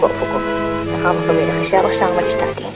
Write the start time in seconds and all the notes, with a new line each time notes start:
0.00 G#3 E4 B4 E5
0.84 E3 G#4 D5
1.71 A3 A4 C5
2.12 G#4
2.35 G4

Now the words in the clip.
boven komen. Dan gaan we vanmiddag gezellig samen de stad in.